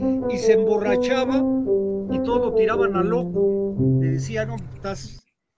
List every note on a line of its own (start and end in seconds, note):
0.00 0.21 C4
0.21 0.41 B3
0.41 0.83 A3
0.85 1.26 B3
1.26 1.65 C4
1.65 2.07 G3
2.09 2.30 C4
2.31 2.51 B3
2.51 2.72 A3
2.73 2.93 G3
2.93 3.34 F3
3.34 3.75 G3
3.77 4.19 C3